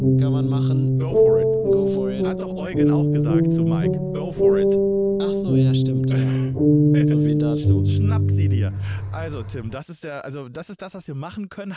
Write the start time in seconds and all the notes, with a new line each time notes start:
0.00 C3
1.12 A3
1.64 G3
2.18 F#3
2.74 D3
3.27 E3
3.81 F#3
4.38 G3
5.47 C3
6.57 D3
7.63 G2